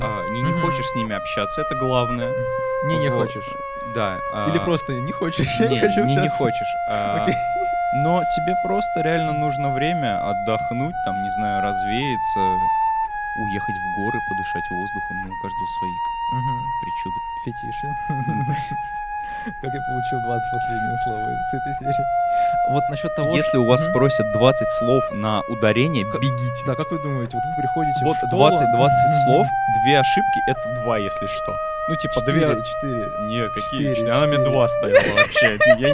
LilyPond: \new Staff \with { instrumentName = "flute" } { \time 4/4 \tempo 4 = 55 c''4 dis''4 c''4 cis''4~ | cis''4 f''2.~ | f''2 fis''4 a''4 | gis''2 ais''2 |
gis''2 fis''2 | f''4 dis''2 cis''4~ | cis''4 fis''4 f''4 g''4 | dis''2. d''4 | }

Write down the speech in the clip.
а, не, не Мгм. хочешь с ними общаться, это главное. Не, не Вот. хочешь. Да. Или а, просто не хочешь, я не не, хочу не, не общаться. хочешь. а, Окей. Но тебе просто реально нужно время отдохнуть, там, не знаю, развеяться, уехать в горы, подышать воздухом. Ну, у каждого свои Мгм. причуды. Фетиши. Как я получил 20 последнее слово из этой серии. Вот насчет того, Если у вас Мгм. спросят 20 слов на ударение, Как- бегите. Да, как вы думаете, вот вы приходите Вот в школу... 20, 20 слов, две ошибки— это два, если что. Ну, типа, две... Четыре. Нет, какие? Четыре? Она мне два ставила вообще. Я